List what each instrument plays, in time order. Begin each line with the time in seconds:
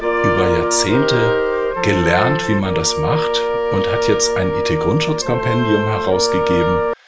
0.00 bassoon A#3, clarinet F4, oboe D5, flute D5
0.45 oboe A#4
0.86 bassoon D#3, clarinet G4, flute C5
1.75 bassoon F3, clarinet F4, oboe A4
2.63 bassoon A#3, oboe A#4, flute D5
5.20 bassoon A3, oboe C5, flute C5
6.08 bassoon A#3, oboe A#4, flute D5